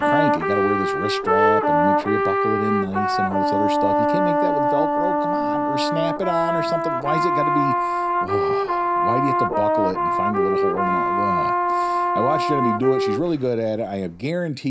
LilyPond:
\new Staff \with { instrumentName = "trombone" } { \time 4/4 \tempo 4 = 145 d'4 g'2 a'4 | d'4 g'2 fis'4 | d'1~ | d'2. e'4~ |
e'4 f'2. | g'4 f'2 dis'4 | f'4 g'4 f'2~ | f'2. g'4 | }